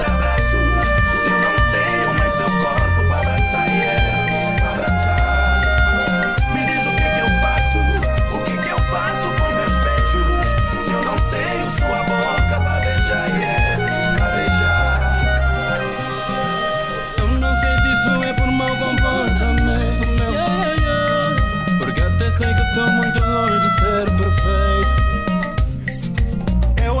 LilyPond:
\new Staff \with { instrumentName = "oboe" } { \time 4/4 \tempo 4 = 75 d''1 | g''2 f''2 | g''2 dis''2~ | dis''2~ dis''8. f''4 fis''16~ |
fis''8. gis''8 fis''8 f''4 fis''8 f''8 dis''16~ | dis''4.~ dis''16 f''4 fis''4~ fis''16~ | fis''8. dis''2.~ dis''16 | fis''4 e''4 dis''2 | }